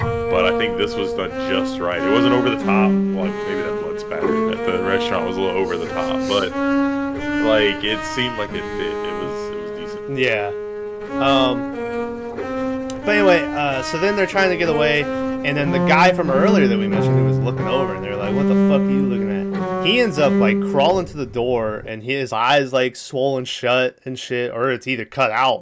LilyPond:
\new Staff \with { instrumentName = "double bass" } { \time 4/4 \tempo 4 = 92 ais2 c'4 cis'4 | g4 gis4. a8 ais4~ | ais4 c'4 cis'4 d'4 | dis'4 gis2.~ |
gis4 cis'4 ais4 c'4 | d'4 dis'4 gis8 ais8 c'4 | f4 g4 c4 fis4 | g2 fis4 g4 | }